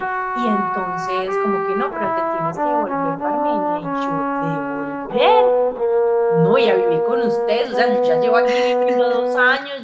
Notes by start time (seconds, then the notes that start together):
0.00 F#4
1.27 G4
1.91 E4
2.55 D4
2.87 C#4
3.18 D4
3.82 C#4
5.11 B3
5.77 A#3
7.67 B3